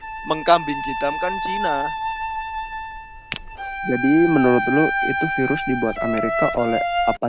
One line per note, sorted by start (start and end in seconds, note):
0.00 3.57 A5
3.57 5.96 G5
5.96 6.56 E5
6.57 7.17 F5